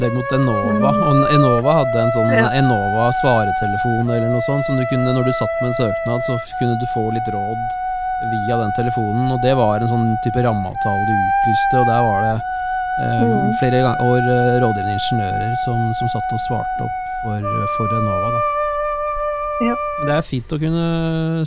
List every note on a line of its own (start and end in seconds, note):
0.00 0.79 C#5
0.79 1.60 D5
1.62 2.41 E5
2.41 4.04 F#5
4.05 6.45 E5
6.45 10.71 F#5
10.73 12.35 G5
12.37 17.41 F#5
17.41 20.25 D5